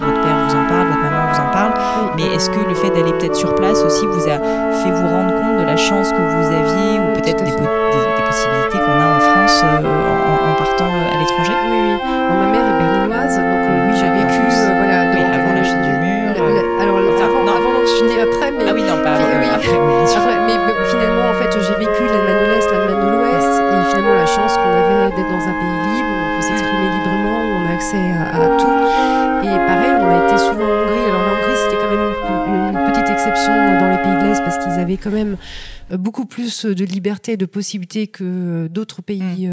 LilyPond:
<<
  \new Staff \with { instrumentName = "flute" } { \time 4/4 \tempo 4 = 55 a'4 b'4 cis''4 d''4 | e''1 | f''4 g''4 a''4 g''4 | f''2. cis''4~ |
cis''4 dis''4 f''4 dis''4~ | dis''4 f''4 g''4 gis''4~ | gis''2 g''4 f''4 | dis''4. f''16 fis''16 f''2 | }
  \new Staff \with { instrumentName = "oboe" } { \time 4/4 e'2 a'2~ | a'2. cis''4 | d''4 c''2~ c''8 ais'8 | a'2. ais'4~ |
ais'4. gis'8 cis''2 | c''4 cis''2 c''4~ | c''2 ais'4 gis'8 ais'8 | c''2 gis'2 | }
  \new Staff \with { instrumentName = "clarinet" } { \time 4/4 cis'4 b4 fis'2 | cis'2. a'4~ | a'4 g'4 f'4 e'4 | c'2. f'4~ |
f'4 dis'4 f'4 ais'4 | gis'2 ais'4 dis'4~ | dis'2 cis'8 dis'8 f'8 g'8 | gis'4. dis'8 cis'2 | }
  \new Staff \with { instrumentName = "bassoon" } { \time 4/4 a4 gis4 fis8 e8 d4 | a1 | d'4 e'4 f'4 c'4 | f2. ais4~ |
ais4 c'4 ais8 gis8 fis4 | gis4 cis'4 ais4 gis4~ | gis2 ais8 c'8 cis'4 | gis2 cis'2 | }
>>